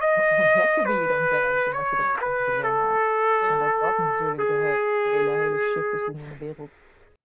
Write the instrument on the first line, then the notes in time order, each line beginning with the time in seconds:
trumpet
0.00 D#5
0.85 B4
1.72 C#5
2.21 B4
2.63 A4
4.38 G#4